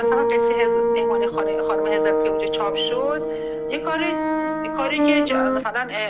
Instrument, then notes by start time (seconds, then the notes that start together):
bassoon
0.00 A#3
1.30 D#3
3.94 D#4
4.95 D4
5.28 C4